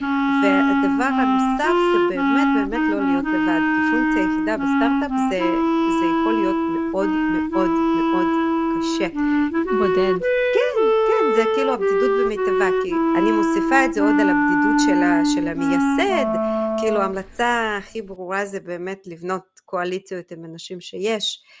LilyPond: \new Staff \with { instrumentName = "clarinet" } { \time 4/4 \tempo 4 = 112 cis'2 c'4 f'4 | cis'4 dis'8 cis'8 dis'2~ | dis'8 cis'4 c'8 e'2~ | e'4 dis'4 e'2~ |
e'4 d'8. e'16 fis'4 b'4 | a'2 g'4 fis'4 | e'2 d'2~ | d'4 cis'4 a2 | }